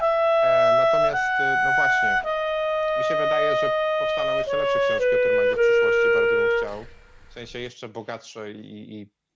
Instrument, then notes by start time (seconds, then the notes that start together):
clarinet
0.00 E5
1.12 F#5
2.23 D#5
4.46 C#5
4.99 B4
5.56 A#4